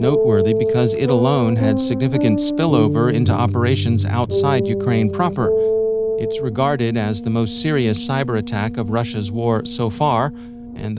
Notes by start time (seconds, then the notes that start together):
0.00 A3
1.03 B3
1.59 C4
2.12 D4
2.68 D3
3.22 G2
4.28 G3
5.40 A3
6.50 A#3